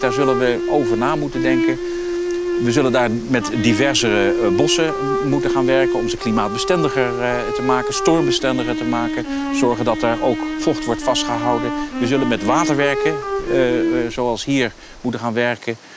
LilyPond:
\new Staff \with { instrumentName = "viola" } { \time 4/4 \tempo 4 = 136 g'4 f'2 e'4 | f'2.~ f'8 dis'16 d'16 | dis'4 f'2 g'4 | f'2 g'2~ |
g'8 gis'4. g'8 f'8 dis'4~ | dis'4 cis'4 dis'2~ | dis'4 d'2 c'8 d'8 | dis'4 gis'4 g'8 f'8 e'4 | }